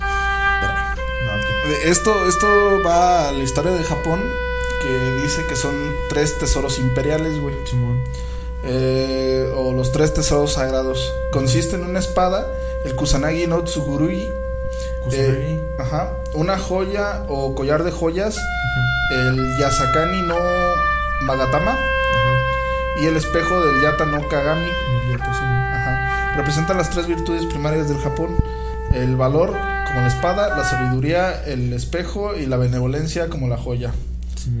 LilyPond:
\new Staff \with { instrumentName = "oboe" } { \time 4/4 \tempo 4 = 62 g'4 c''4 d''4 b'4~ | b'1~ | b'4 c''2.~ | c''1~ |
c''2. f''4 | e''4 d''4 c''2 | d''4 c''4 g'2 | a'2~ a'8 g'4 fis'8 | }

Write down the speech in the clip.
Espérame. Ah, Esto, esto va a la historia de Japón, que dice que son tres tesoros imperiales, güey. Simón. Eh, o los tres tesoros sagrados. Consiste en una espada, el Kusanagi no Tsugurugi, Kusanagi. ajá, una joya o collar de joyas, el Yasakani no Magatama Ajá. y el espejo del Yata no Kagami. Del yata, Simón. Ajá. Representan las tres virtudes primarias del Japón. El valor como la espada, la sabiduría, el espejo y la benevolencia como la joya.